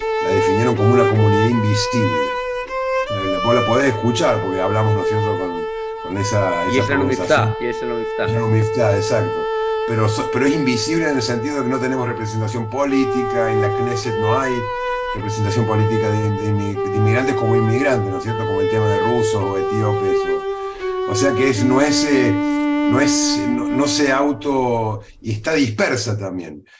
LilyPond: \new Staff \with { instrumentName = "violin" } { \time 4/4 \tempo 4 = 78 a'4 g'8 a'8 b'4. c''8 | d''4 a'2. | b'4 a'2.~ | a'1~ |
a'8. g'4. a'8 b'4 a'16~ | a'4.~ a'16 g'2 a'16~ | a'4~ a'16 g'4.~ g'16 fis'4 | d'1 | }